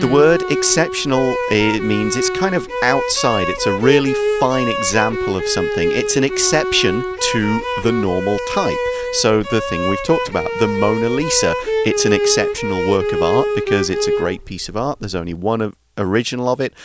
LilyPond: \new Staff \with { instrumentName = "violin" } { \time 4/4 \tempo 4 = 134 fis'2~ fis'8 b'4 ais'8 | fis'2 b'4 cis''4 | b'8 a'8 gis'4 cis''4 b'8 fis'8 | gis'2 fis'2 |
b'8 ais'8 b'8 fis'8 b'2~ | b'4 cis''4. b'8 ais'4~ | ais'4 b'4 a'8 gis'4. | ais'4 gis'4. g'8 gis'4 | }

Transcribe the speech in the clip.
The word exceptional it means it's kind of outside. It's a really fine example of something. It's an exception to the normal type. So the thing we've talked about, the Mona Lisa, it's an exceptional work of art because it's a great piece of art. There's only one of original of it.